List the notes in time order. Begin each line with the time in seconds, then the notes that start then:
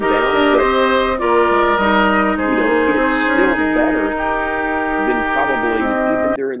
0.00 D#4 G4 A#4 D#5
0.32 D4
0.57 C4 C5
1.18 A#3 F4 A#4 D5
1.50 G#3
1.77 G3 D#4 D#5
2.37 G#3 G#4 C5
2.65 A#3
2.95 C4
3.26 C#4
3.56 D#4 A#4
4.17 G4
5.79 C4 D#5